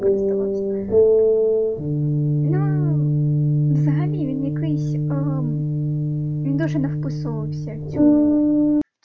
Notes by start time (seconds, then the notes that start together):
0.00 G3
0.90 A3
1.77 D3
7.96 D4